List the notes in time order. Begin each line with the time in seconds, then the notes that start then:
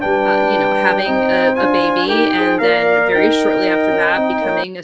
0.00 G3 D4 B4 G5
1.04 C4 D#4 C5
1.55 D4 F4 G#5
2.05 D#4 G4 A#4 G5
2.35 G#4 C5
2.58 A#3 A#4 D5 F5
3.10 D#4 D#5 G5
3.89 C#4
4.14 C4 D#4
4.41 A#3 C#5